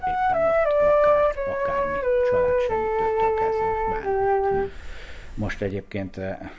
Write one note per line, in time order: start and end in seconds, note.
0.00 0.33 F#5
0.33 0.65 E5
0.65 1.32 D5
1.35 2.02 C#5
2.02 2.68 B4
2.68 4.02 A4
4.02 4.70 G4